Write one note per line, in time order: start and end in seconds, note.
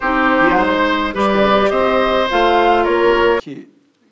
0.00 0.56 C4
0.00 1.13 D#4
0.00 0.57 G4
0.00 1.14 C5
0.56 1.13 G#3
0.56 1.14 C5
1.13 1.71 G3
1.13 2.27 G4
1.13 1.70 B4
1.13 1.70 D5
1.70 2.28 C4
1.70 2.83 C5
1.70 2.27 D#5
2.29 2.86 A3
2.29 3.40 F4
2.29 2.84 F5
2.83 3.40 A#3
2.83 3.40 A#4
2.83 3.40 C#5